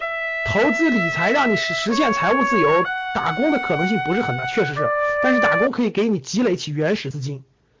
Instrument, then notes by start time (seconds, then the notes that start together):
trumpet
0.00 E5
1.90 C#5
2.84 F#5
4.75 D5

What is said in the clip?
投资理财让你实实现财务自由。打工的可能性不是很大，确实是，但是打工可以给你积累起原始资金，